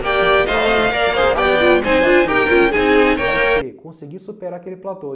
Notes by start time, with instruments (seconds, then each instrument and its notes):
0.00 cello A#3, viola G4, violin D5 G5
0.46 cello A3, viola C5, violin D#5 F5
0.91 cello A#3, viola A#4, violin D5
1.14 viola G#4, violin C5
1.35 cello B3, viola G4, violin D5 G5
1.60 viola F4
1.83 cello C4, viola D#4, violin C5 G#5
2.03 cello D4, viola F4
2.24 cello D#4, viola G4, violin A#4 G5
2.48 cello C#4, viola F4
2.71 cello C4, viola D#4, violin G#4 G#5
3.16 cello A#3, viola A#4, violin C#5 G5